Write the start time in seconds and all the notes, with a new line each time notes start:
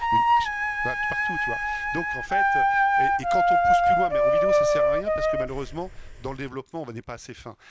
0.00 A#5
0.44 G#5
2.29 G5
3.22 F5
4.10 D5
5.03 D#5